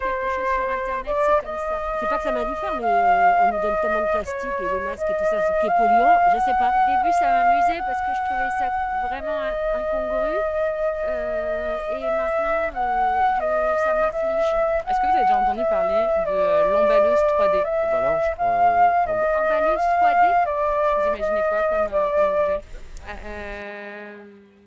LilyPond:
\new Staff \with { instrumentName = "flute" } { \time 4/4 \tempo 4 = 85 c''4. d''8 dis''2 | f''4 dis''4 cis''4 dis''4 | f''4 fis''4 f''4 fis''4~ | fis''4 dis''2.~ |
dis''4 e''4 fis''4 dis''4 | e''4 fis''4 e''4 d''4~ | d''4 e''4 f''4 dis''4 | f''4 d''4 dis''4 d''4 | }